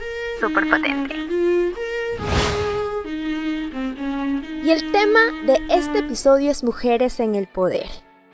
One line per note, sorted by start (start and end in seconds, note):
0.00 0.41 A#4
0.41 0.84 D#4
0.84 1.06 C#4
1.09 1.28 D#4
1.28 1.72 F4
1.75 2.18 A#4
2.18 3.04 G#4
3.04 3.70 D#4
3.72 3.94 C4
3.97 4.41 C#4
4.42 5.71 D#4
5.71 6.15 D4